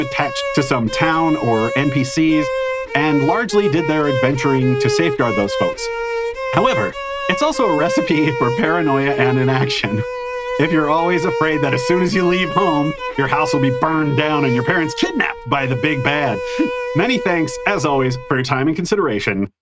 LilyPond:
\new Staff \with { instrumentName = "violin" } { \time 4/4 \tempo 4 = 104 cis''4. c''8 cis''2 | c''4 ais'4 gis'8 ais'8 c''8 ais'8 | gis'4 cis''8 c''8 ais'4 c''4 | cis''4 c''4 ais'4 gis'4~ |
gis'4 b'2 ais'4 | b'4 cis''4. b'16 ais'16 b'4 | ais'2. b'4~ | b'1 | }